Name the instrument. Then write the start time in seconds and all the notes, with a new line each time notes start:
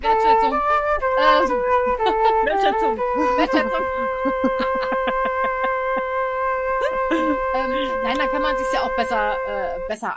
flute
0.03 A4
0.50 D5
1.01 C5
1.48 B4
1.98 A4
2.50 G4
2.71 A4
2.96 B4
3.46 C5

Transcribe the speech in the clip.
Wertschätzung. Ähm, Wertschätzung. Wertschätzung. ähm, nein, dann kann man sich ja auch besser äh, besser